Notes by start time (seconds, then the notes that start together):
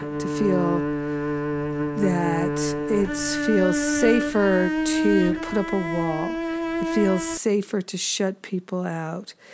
0.00 D3
3.05 D4
4.32 D#4
5.34 E4